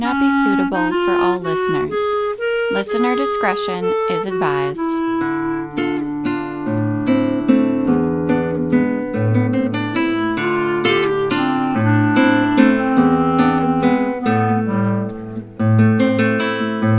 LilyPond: \new Staff \with { instrumentName = "clarinet" } { \time 4/4 \tempo 4 = 127 cis'4. dis'8 f'4 fis'4 | gis'4 ais'4 gis'2 | a'4 fis'4 e'2 | d'1~ |
d'1~ | d'4 e'4 f'4 g'4 | c'4 d'2 c'4~ | c'2 b4 g4 | }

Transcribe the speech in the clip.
not be suitable for all listeners. Listener discretion is advised.